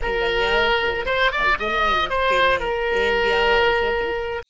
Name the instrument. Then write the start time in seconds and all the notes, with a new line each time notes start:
oboe
0.01 A#4
1.05 C5
1.31 D5
1.59 D#5
2.09 C5
2.59 A#4